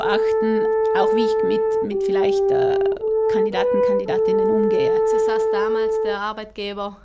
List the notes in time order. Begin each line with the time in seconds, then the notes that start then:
0.00 A4
1.90 G4
2.99 A4
3.52 B4
4.05 A4